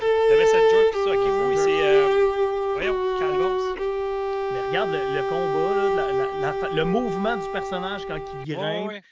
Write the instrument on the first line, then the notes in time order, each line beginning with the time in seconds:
violin
0.00 A4
0.93 G4
2.83 F#4
3.78 G4